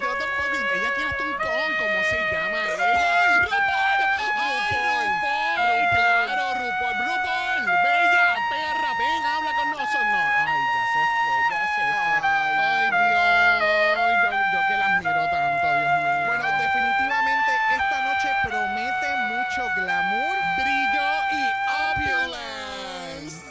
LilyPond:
\new Staff \with { instrumentName = "trumpet" } { \time 4/4 \tempo 4 = 86 cis''2 dis''2 | f''4 g''4 gis''2 | f''4 fis''2 f''4 | ais''2 gis''4 ais''4~ |
ais''8 gis''4 g''4 f''4 dis''8 | f''8 g''4 f''2 g''8~ | g''8 a''4 g''4 fis''4.~ | fis''8 g''2.~ g''8 | }